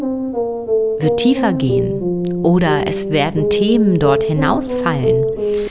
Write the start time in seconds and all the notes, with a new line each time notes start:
0.00 C4
0.33 A#3
0.66 A3
1.02 A#3
1.34 C4
1.68 G3
2.00 F3
2.65 G3
3.35 G#3
4.00 A3
4.35 C4
4.67 B3
5.01 A3
5.35 G#3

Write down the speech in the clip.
Wird tiefer gehen oder es werden Themen dort hinausfallen.